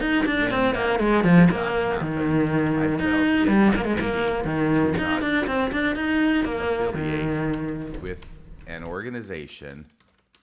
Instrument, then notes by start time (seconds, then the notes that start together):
cello
0.00 D#4
0.26 D4
0.50 C4
0.74 A#3
0.99 G#3
1.23 F3
1.50 A#3
2.01 D#3
2.99 D#4
3.47 G3
3.76 A#3
3.84 G#3
4.00 A#3
4.44 D#3
4.98 D#4
5.21 D4
5.46 C4
5.72 D4
5.95 D#4
6.44 A#3
6.94 D#3